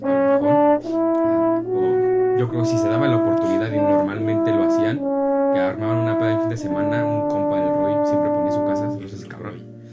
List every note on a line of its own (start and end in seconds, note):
0.02 0.40 C#4
0.40 0.81 D4
0.84 1.64 E4
1.64 2.46 F#4
2.47 3.69 E4
3.69 4.10 D4
4.14 4.94 E4
4.94 5.72 C#4
5.72 6.55 E4
6.57 9.04 D4